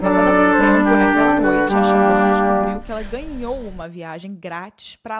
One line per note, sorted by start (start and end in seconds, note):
0.00 0.56 F#3
0.00 1.70 D4
0.00 0.84 A4
0.00 0.53 D5
0.53 1.12 G3
0.53 0.81 C5
0.84 1.40 G4
0.84 1.13 A#4
1.12 1.68 D3
1.12 1.41 A4
1.42 1.70 F#4
1.42 1.68 B4
1.68 2.80 G3
1.68 2.82 A#3
1.68 2.82 D4
1.68 2.80 G4